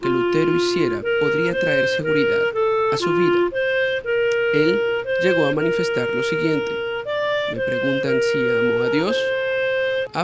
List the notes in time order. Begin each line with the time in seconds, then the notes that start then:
0.01 F4
1.02 A#4
1.52 C5
2.03 A#4
2.53 A4
3.00 F4
3.51 C5
4.04 A#4
5.04 C5
5.56 A#4
7.05 D5
7.56 C5
8.05 A#4
9.06 C5